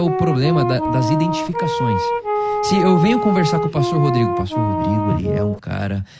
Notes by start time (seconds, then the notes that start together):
0.00 F#4
0.38 F4
0.75 D#4
1.53 A#4
2.21 G#4
3.70 F4
4.47 D#4
5.19 G#3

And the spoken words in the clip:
o problema da- das identificações. Se eu venho conversar com o pastor Rodrigo, o pastor Rodrigo, ele é um cara